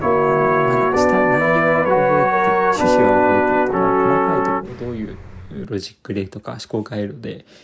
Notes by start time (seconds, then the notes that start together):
0.00 A#3 E4 F#4 C#5
0.93 B3 D4 D5
1.39 E4 B4
1.85 F#3 F#4 C#5
2.31 A#4
2.76 B3 D4 F#4 B4
3.72 F#3 C#4 A4